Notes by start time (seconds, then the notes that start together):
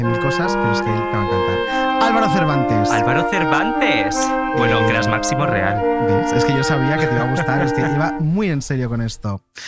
0.00 F3 F4 C5 G#5
0.42 G3 A#4
0.85 G#3 C5
1.25 A#3
1.65 C4 D#4 G5
2.47 D4 F4 F5
2.92 A#4
3.29 D#4 G5
3.73 D4
4.12 C4 C5
4.51 A#3
4.95 G#3 F5
5.38 F3
5.76 A#3 D4 A#4
6.58 D#3 D#4 G5
7.43 D4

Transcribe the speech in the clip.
en 100.000 cosas, pero es que él te va a encantar. Álvaro Cervantes. Álvaro Cervantes. Bueno, Eh, Crash Máximo Real. ¿Ves? Es que yo sabía que te iba a gustar, es que iba muy en serio con esto.